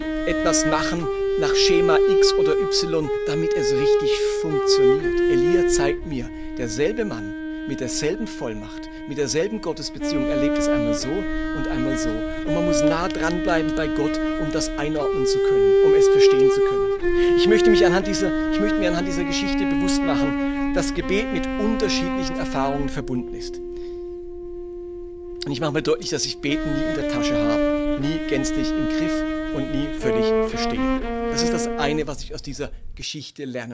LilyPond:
\new Staff \with { instrumentName = "viola" } { \time 4/4 \tempo 4 = 60 dis'4 g'2 gis'4~ | gis'8 g'8 f'4 dis'2~ | dis'2 d'4 dis'4~ | dis'8 d'8 dis'2 g'4~ |
g'4 f'4 dis'4 cis'4~ | cis'4 c'2 f'4~ | f'2~ f'8 dis'8 d'4 | dis'2 a8 ais16 c'16 ais4 | }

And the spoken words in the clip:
etwas machen nach Schema X oder Y, damit es richtig funktioniert. Elia zeigt mir, derselbe Mann mit derselben Vollmacht, mit derselben Gottesbeziehung erlebt es einmal so und einmal so. Und man muss nah dranbleiben bei Gott, um das einordnen zu können, um es verstehen zu können. Ich möchte mich anhand dieser, ich möchte mir anhand dieser Geschichte bewusst machen, dass Gebet mit unterschiedlichen Erfahrungen verbunden ist. Und ich mache mir deutlich, dass ich Beten nie in der Tasche habe, nie gänzlich im Griff und nie völlig verstehe. Das ist das eine, was ich aus dieser Geschichte lerne.